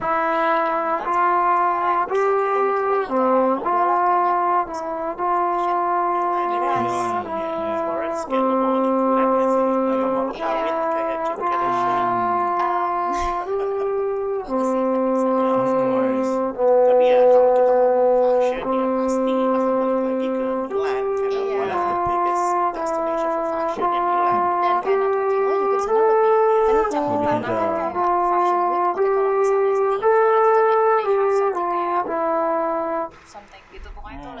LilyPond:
\new Staff \with { instrumentName = "trombone" } { \time 4/4 \tempo 4 = 58 e'4 f'4 g'4 c'8 f'8~ | f'8 e'8 f'2 e'4 | c'2 e'4 f'4~ | f'4 g'4 c'2 |
b2 c'2 | g'4 f'4 e'4 f'4 | g'4 a'4 d'8 e'8 f'4 | g'4 a'4 g'8 f'8 e'4 | }